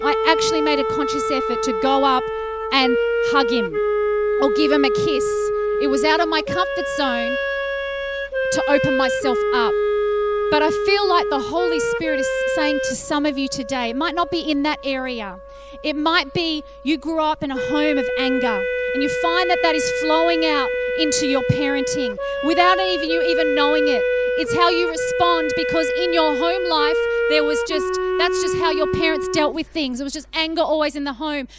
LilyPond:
\new Staff \with { instrumentName = "clarinet" } { \time 4/4 \tempo 4 = 65 a'2. ais'4 | gis'2. cis''4~ | cis''4 c''4 gis'2~ | gis'8 ais'8 c''4 cis''2~ |
cis''2. b'4~ | b'1 | cis''4 b'4. ais'8 b'4~ | b'4 ais'4 fis'2 | }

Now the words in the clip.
I actually made a conscious effort to go up and hug him or give him a kiss. It was out of my comfort zone to open myself up. But I feel like the Holy Spirit is saying to some of you today, it might not be in that area. It might be you grew up in a home of anger and you find that that is flowing out into your parenting without even you even knowing it. It's how you respond because in your home life, there was just, that's just how your parents dealt with things. It was just anger always in the home.